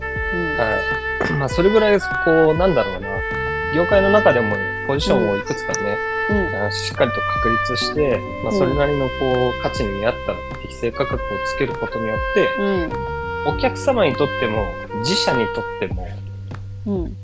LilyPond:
\new Staff \with { instrumentName = "oboe" } { \time 4/4 \tempo 4 = 121 a'2. b'4 | fis'4 b'4 a'2~ | a'2 b'4 a'4~ | a'2 d''2 |
c''1~ | c''2 cis''8 c''4 ais'8 | c''2 ais'2 | c''2 ais'2 | }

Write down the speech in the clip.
うん。はい。まあ、それぐらい、こう、なんだろうな、業界の中でもポジションをいくつかね、うん。しっかりと確立して、まあ、それなりのこう価値に見合った適正価格をつけることによって、うん。お客様にとっても自社にとってもうん。